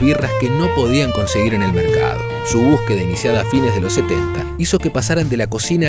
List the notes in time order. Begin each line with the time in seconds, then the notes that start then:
0.00 D5
0.26 C5
0.43 A#4
0.85 D#5
1.07 D5
1.27 C5
1.52 A#4
1.73 A4
2.13 A#4
3.22 A4
3.42 A#4
3.82 F4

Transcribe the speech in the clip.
birras que no podían conseguir en el mercado. Su búsqueda iniciada a fines de los 70 hizo que pasaran de la cocina